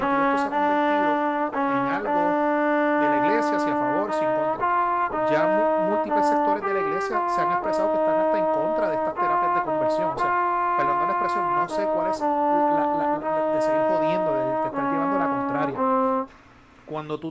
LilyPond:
\new Staff \with { instrumentName = "trombone" } { \time 4/4 \tempo 4 = 118 cis'4 d'2 cis'4 | d'1 | dis'4 f'4 dis'2 | d'4 g'4 f'4 dis'4~ |
dis'2 f'4 dis'4 | f'2. dis'4 | d'2 dis'2~ | dis'4 cis'2 c'4 | }